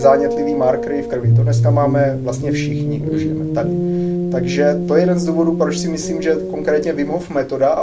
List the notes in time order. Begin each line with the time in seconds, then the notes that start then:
0.00 A#3
1.23 A#2
1.81 C3
2.39 D3
3.02 D#3
3.60 F3
6.01 F#3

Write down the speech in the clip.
zánětlivý markery v krvi. To dneska máme vlastně všichni, kdo žijeme tady. Takže to je jeden z důvodů, proč si myslím, že konkrétně Wim Hof metoda a